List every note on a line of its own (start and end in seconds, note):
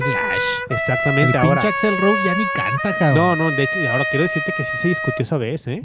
0.00 0.67 B4
0.70 1.38 E5
1.38 2.77 C#5
2.77 5.21 D#5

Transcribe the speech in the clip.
Slash. El Exactamente, pinche ahora. Axel Rose ya ni canta, cabrón. No, no, de hecho, ahora quiero decirte que sí se discutió esa vez, ¿eh?